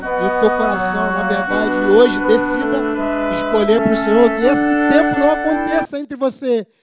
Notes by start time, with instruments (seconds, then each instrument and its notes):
0.00 clarinet B3, bassoon B3, oboe F#4, flute D#5
0.72 bassoon F#3, flute C#5
1.12 clarinet A#3
1.47 bassoon B2, clarinet D4, flute B4
2.21 bassoon B3
2.59 bassoon A3
2.93 bassoon G#3, oboe B4, flute E5
3.66 bassoon A3, clarinet C#4, oboe A4
4.39 clarinet D4, bassoon D4, flute F#5
5.49 clarinet E4, flute G5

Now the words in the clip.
e o teu coração, na verdade, hoje decida escolher para o Senhor que esse tempo não aconteça entre você